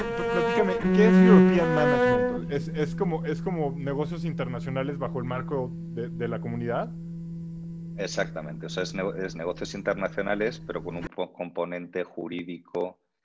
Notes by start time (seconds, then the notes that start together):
0.00 A#3
0.83 F#3
1.58 B3
2.36 E3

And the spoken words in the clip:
platícame, ¿qué es European Management? ¿Es, es, como, ¿Es como negocios internacionales bajo el marco de, de la comunidad? Exactamente, o sea, es, es, negocios internacionales, pero con un componente jurídico